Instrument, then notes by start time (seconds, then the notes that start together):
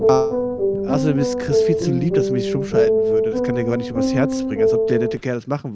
tuba
0.00 A3
0.30 B3
0.58 G3
0.87 C4
1.17 B3
1.49 A3
1.80 F3
2.09 G3
2.72 A3
3.32 B3
3.94 C4
4.55 A3